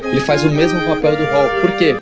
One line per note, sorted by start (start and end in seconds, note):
0.00 0.26 C4
0.00 0.25 G#4
0.00 0.26 D#5
0.00 0.52 G#5
0.27 0.53 D4
0.27 0.52 F4
0.27 0.51 F5
0.51 1.00 D#4
0.51 0.76 G4
0.51 1.00 D#5
0.51 1.03 G5
0.76 1.01 G#4
1.00 1.24 A#3
1.00 1.76 A#4
1.00 1.99 D5
1.00 1.99 F5
1.24 1.49 G#3
1.51 1.99 G3
1.78 1.99 G#4